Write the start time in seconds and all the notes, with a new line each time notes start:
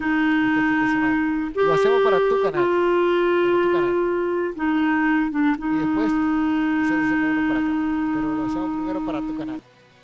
0.00 D#4
1.54 G4
2.52 F4
4.55 D#4
5.30 D4
5.58 D#4